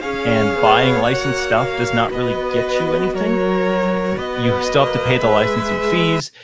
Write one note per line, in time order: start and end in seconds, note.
0.00 0.54 C#4
0.00 1.05 G#4
0.00 2.09 C#5
0.00 1.03 F5
0.54 1.05 B3
1.03 2.08 A#3
1.03 5.20 F#4
1.03 1.55 F#5
1.56 2.08 F5
2.10 3.13 B3
2.10 3.13 B4
2.10 3.15 D#5
3.13 4.16 F#3
3.13 4.16 A#4
3.13 4.18 C#5
4.16 4.68 B3
4.16 6.20 B4
4.16 5.19 D#5
4.68 5.19 A#3
5.19 6.20 G#3
5.19 6.20 G#4
5.19 6.20 E5